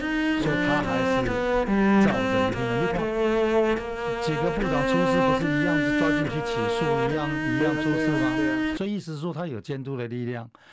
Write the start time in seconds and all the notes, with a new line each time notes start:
0.00 D#4
0.46 D4
0.83 C4
1.26 B3
1.67 G3
2.11 C4
2.53 A#3
2.96 A3
3.77 A#3
4.62 C4
5.41 D4
6.28 A#3
7.10 D#4